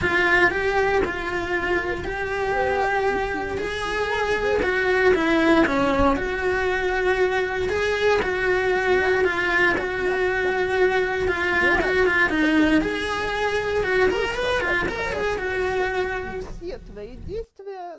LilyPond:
\new Staff \with { instrumentName = "cello" } { \time 4/4 \tempo 4 = 117 f'4 g'4 f'2 | g'2. gis'4~ | gis'4 fis'4 e'4 cis'4 | fis'2. gis'4 |
fis'2 f'4 fis'4~ | fis'2 f'4 fis'8 f'8 | dis'4 gis'2 fis'8 ais'8 | b'8 f'8 ais'8 gis'8 fis'2 | }